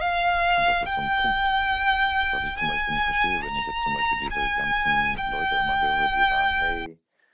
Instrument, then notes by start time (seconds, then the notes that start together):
violin
0.00 F5
0.85 G5
2.56 G#5
3.42 A#5
4.30 G#5
5.17 G5